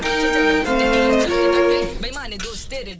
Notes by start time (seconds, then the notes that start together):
0.00 D#4 A#4 G5
0.63 A3 C4 C5 F5
1.09 D#5
1.25 A#3 F4 A#4 C#5